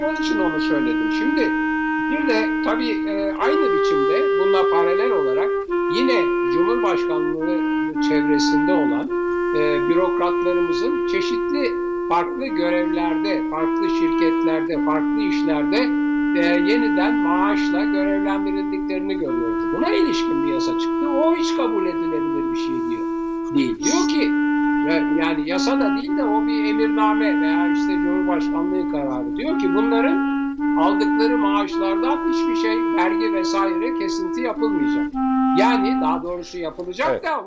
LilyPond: \new Staff \with { instrumentName = "clarinet" } { \time 4/4 \tempo 4 = 53 dis'2. g'4~ | g'4 f'4. dis'8 d'4 | f'2. dis'4 | e'4 d'2.~ |
d'4 e'2.~ | e'4 d'4. cis'8 d'4~ | d'2 cis'4 d'4 | e'2~ e'8 d'8 c'4 | }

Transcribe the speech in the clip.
Onun için onu söyledim. Şimdi bir de tabii e, aynı biçimde bununla paralel olarak yine Cumhurbaşkanlığı çevresinde olan e, bürokratlarımızın çeşitli farklı görevlerde, farklı şirketlerde, farklı işlerde e, yeniden maaşla görevlendirildiklerini görüyoruz. Buna ilişkin bir yasa çıktı. O hiç kabul edilebilir bir şey diyor. Değil. Diyor ki ve yani yasa da değil de o bir emirname veya işte Cumhurbaşkanlığı kararı. Diyor ki bunların aldıkları maaşlardan hiçbir şey vergi vesaire kesinti yapılmayacak. Yani daha doğrusu yapılacak Evet. da